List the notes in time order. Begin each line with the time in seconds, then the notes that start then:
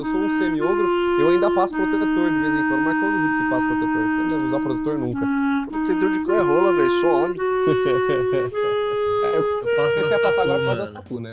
0.00 D#4
0.58 F4
1.69 D#4
5.09 C#4
5.70 D#4
6.25 F4
7.35 F#4
8.51 G#4
9.63 A#4